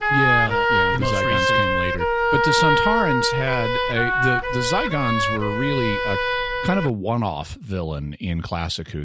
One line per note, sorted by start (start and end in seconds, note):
0.00 0.49 G#4
0.49 0.99 A#4
1.01 1.99 C5
1.99 3.45 A#4
3.45 3.94 B4
3.94 4.42 F#4
4.42 4.90 B4
4.90 5.39 C#5
5.40 6.88 B4